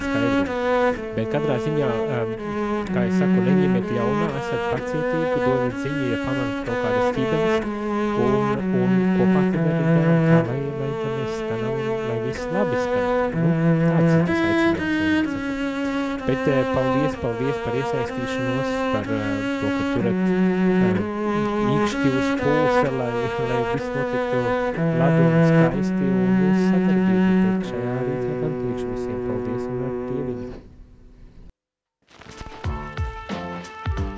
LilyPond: \new Staff \with { instrumentName = "cello" } { \time 4/4 \tempo 4 = 63 cis'8 b8 a4. gis8 fis4 | gis8 ais8 b4 cis'4 b8 a8 | gis4 fis4 e4 a4~ | a4 b4 e4 e'8 dis'8 |
cis'4 c'4 ais4 c'4 | cis'4 fis4 gis4 cis'8 b8 | ais4 b4 e4 fis4~ | fis4 b,2. | }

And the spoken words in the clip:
skaidroju. Bet katrā ziņā, um, kā es saku, neņemiet ļaunā, esat pacietīgi, dodat ziņu, ja pamanat kaut kādas ķībeles, un, un kopā tad arī darām tā, lai, lai tā mēs skanam un lai viss labi skanētu. Nu, tāds ir tas aicinājums vienmēr sakot. Bet uh, paldies, paldies par iesaistīšanos, par uh, to, ka turat īkšķi uz pulsa, lai, lai viss notiktu labi un skaisti un uz sadarbību, bet šajā rītā gan teikšu visiem paldies un ar dieviņu.